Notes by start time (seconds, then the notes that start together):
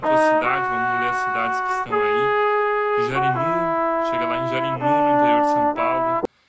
0.03 D#4
0.44 F#4
1.91 G#4
3.14 F#4
3.35 E4
4.80 D4
5.75 E4